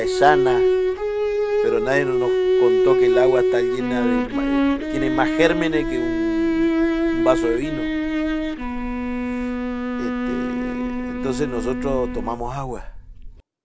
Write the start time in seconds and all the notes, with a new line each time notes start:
0.00 F#4
0.96 G#4
1.90 F#4
3.78 B3
4.32 C#4
4.80 D#4
5.70 E4
7.61 D#4
8.57 B3